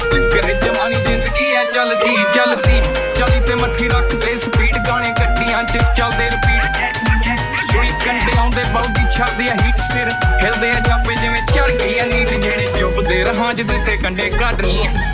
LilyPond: \new Staff \with { instrumentName = "clarinet" } { \time 4/4 \tempo 4 = 141 ais'4 c''2 d''4 | dis''4 d''4 c''2 | ais'2. f''4~ | f''2 g''2 |
a''4 ais''2. | g''2. fis''4~ | fis''2 a''4 b'4~ | b'1 | }